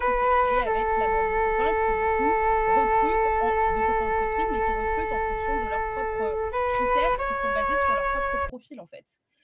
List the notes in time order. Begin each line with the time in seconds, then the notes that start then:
0.00 B4
0.65 A4
6.52 B4
7.18 C#5